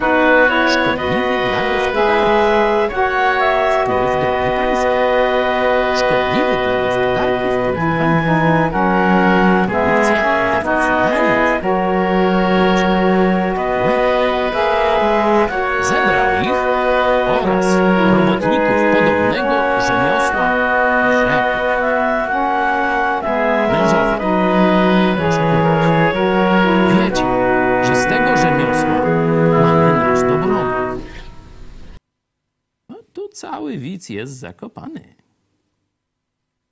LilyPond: <<
  \new Staff \with { instrumentName = "clarinet" } { \time 4/4 \tempo 4 = 62 b'8 cis''8 dis''4 e''4 fis''8 e''8 | dis''1 | gis''4 fis''4 e''4 dis''4 | cis''2 dis''4 e''4 |
fis''4 dis''4 cis''4 b'4 | cis''4 dis''4. e''8 fis''4 | e''4 dis''4 cis''2 | b'2 gis'4 fis'4 | }
  \new Staff \with { instrumentName = "oboe" } { \time 4/4 fis'4 b'2 cis''4 | b'1~ | b'4 ais'4 gis'4 fis'8 gis'8 | ais'2 b'2 |
cis''4 b'4 ais'4 gis'4 | fis'1 | gis'8 ais'8 b'4. ais'16 gis'16 ais'4 | fis'2~ fis'8 e'4 dis'8 | }
  \new Staff \with { instrumentName = "saxophone" } { \time 4/4 dis'8 e'8 fis'4 gis'4 fis'4~ | fis'1 | e'8 dis'8 cis'4 b8 cis'8 dis'8 e'8 | fis'2. gis'4 |
fis'2~ fis'8 e'8 dis'4 | cis'4 b2 cis'4 | b8 cis'8 dis'4 gis'4 fis'8 e'8 | dis'4 b2. | }
  \new Staff \with { instrumentName = "cello" } { \time 4/4 b4. ais8 gis4 ais4 | b2. b,4 | e4 fis4 gis8 ais8 b4 | fis2 b4 ais8 gis8 |
ais4 b4 fis4 gis4 | ais4 b2 ais4 | gis4 fis4 e4 fis4 | b,4 dis4 e4 b,4 | }
>>